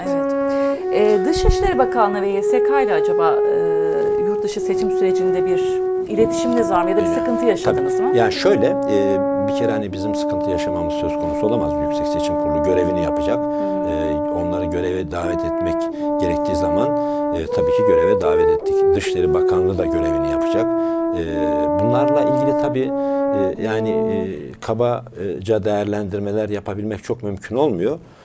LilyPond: \new Staff \with { instrumentName = "horn" } { \time 4/4 \tempo 4 = 79 cis'4 fis'2 gis'4~ | gis'2 fis'2 | e'2 fis'4 cis'4~ | cis'4 d'2.~ |
d'1 | e'4 d'2 b'4 | a'8 g'8 fis'4 e'2 | d'2 cis'4 a4 | }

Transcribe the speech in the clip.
Evet. Ee, Dışişleri Bakanlığı ve YSK ile acaba e, yurt dışı seçim sürecinde bir iletişiminiz var mı ya da bir sıkıntı yaşadınız Tabii. mı? Yani şöyle, e, bir kere hani bizim sıkıntı yaşamamız söz konusu olamaz. Yüksek Seçim Kurulu görevini yapacak. E, onları göreve davet etmek gerektiği zaman e, tabii ki göreve davet ettik. Dışişleri Bakanlığı da görevini yapacak. E, bunlarla ilgili tabii e, yani e, kabaca değerlendirmeler yapabilmek çok mümkün olmuyor.